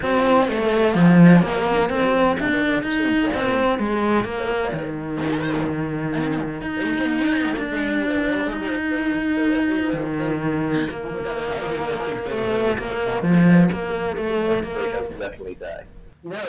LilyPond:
\new Staff \with { instrumentName = "cello" } { \time 4/4 \tempo 4 = 127 c'4 a4 f4 ais4 | c'4 d'4 dis'4 c'4 | gis4 ais4 dis2~ | dis2 dis'2 |
d'2 dis'2~ | dis'4 dis2 ais4~ | ais2 a4 ais4 | f4 ais4 a4 ais4 | }